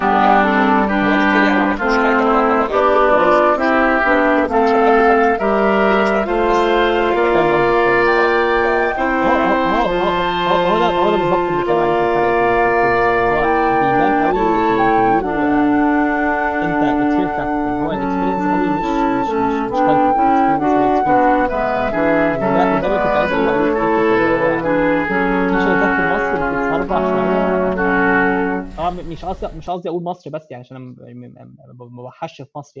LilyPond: <<
  \new Staff \with { instrumentName = "flute" } { \time 4/4 \tempo 4 = 67 g'8 a'8 b'4 c''4 d''4 | e''4 f''4 e''4 f''4~ | f''4 g''2 a''4~ | a''4 f''2 g''4 |
a''8 g''8 fis''2. | a''2 g''4 fis''4 | e''4. d''8 cis''4 b'4 | a'4 gis'4 fis'4 a'4 | }
  \new Staff \with { instrumentName = "oboe" } { \time 4/4 d'4 g'4 f'8 e'8 d'4 | g'4 a'4 ais'4 c''4 | d''2 c''2~ | c''4 d''2. |
cis''4 a'2.~ | a'2.~ a'8 fis'8 | b'8 gis'8 a'8 b'4 a'4 gis'8~ | gis'8 fis'4 f'8 cis'4 fis'4 | }
  \new Staff \with { instrumentName = "clarinet" } { \time 4/4 b8 c'8 d'4 c'4 g'8 f'8 | e'8 d'8 c'4 g'4 f'4~ | f'2 e'4 f'4~ | f'2. e'8 d'8 |
e'4 d'2. | cis'8 d'8 e'8 cis'8 d'8 e'8 fis'8 d'8 | b8 d'8 cis'8 b8 cis'16 d'16 e'4 d'8 | cis'2 a4 cis'4 | }
  \new Staff \with { instrumentName = "bassoon" } { \time 4/4 g2 a4 b4 | c'8 b8 a4 g4 a4 | ais2 c'4 f4~ | f4 ais2. |
a4 d'2. | fis4 cis'8 a8 b8 cis'8 d'8 b8 | gis8 e8 fis8 gis8 a4 e4 | fis4 cis4 fis2 | }
>>